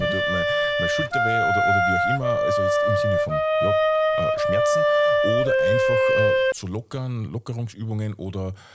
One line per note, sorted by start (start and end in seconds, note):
0.00 1.09 D5
1.10 2.19 F5
2.21 3.28 D5
3.28 4.36 D#5
4.36 5.45 D5
5.45 6.52 C5